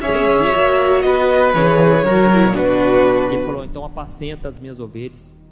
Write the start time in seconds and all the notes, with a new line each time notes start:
0.00 C#4 G#4 C#5 E5
0.52 A#3 F#4
1.01 B3 B4 D#5
1.53 E3 G#4 C#5
2.04 F#3 F#4 A#4
2.33 E4
2.52 B2 D4 F#4 B4